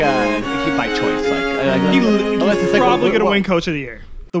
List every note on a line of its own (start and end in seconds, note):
0.00 0.41 G#3
0.00 0.41 D#4
0.00 0.41 C5
0.00 0.41 G#5
0.41 0.83 A#3
0.41 0.82 C#4
0.41 0.82 C#5
0.41 1.22 F#5
0.83 1.24 C4
0.83 1.24 D#4
0.83 1.65 G#4
1.22 2.06 C#4
1.22 1.65 C#4
1.22 1.63 F5
1.65 2.05 F#3
1.65 2.05 A#4
1.65 2.47 D#5
2.05 2.46 G#3
2.05 2.47 C4
2.05 3.28 G#4
2.47 3.30 C#3
2.47 3.30 F4
2.47 3.29 C#5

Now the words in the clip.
uh, he by choice, like, uh, like He, like, he's it's like probably well, going to well, win Coach of the Year. The